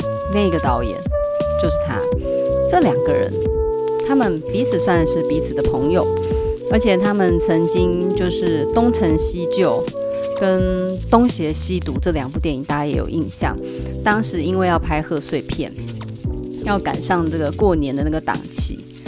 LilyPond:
\new Staff \with { instrumentName = "horn" } { \time 4/4 \tempo 4 = 109 cis''2 d''4. b'8 | cis''4 b'4 a'2 | b'2 a'2 | b'4 a'4. gis'8 a'4~ |
a'4 b'4 cis''2 | b'1~ | b'1~ | b'1 | }